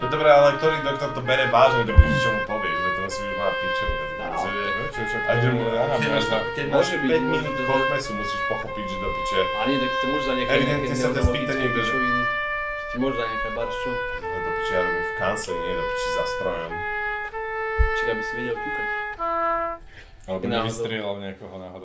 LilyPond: \new Staff \with { instrumentName = "oboe" } { \time 4/4 \tempo 4 = 97 dis'2 gis'8 ais'8 c''4 | cis''4 c''2 cis''4 | gis'4 ais'2 gis'8 ais'8 | c''4 cis''4 c''2~ |
c''2 d''2~ | d''4 cis''4 b'4 a'4~ | a'4 b'2 gis'4 | a'2 gis'4 e'4 | }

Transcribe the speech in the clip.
No Dobre, ale ktorý doktor to bere vážne, do piči, čo mu povieš, že to musí byť má pičovina. tak No, že- Čo, však to Takže je keď máš, keď máš Môže 5 byť, minút to za- chokmesu, musíš pochopiť, že do piče. A nie, tak ti to môže za nejaké, Evidentne nejaké sa to spýta neurologické niekto, že- pičoviny. Ti môže za nejaká barš, čo? Ale do piči ja robím v kancli, nie do piči za strojom. Čak, aby si vedel ťukať. Alebo nevystrieľal niekoho náhodou.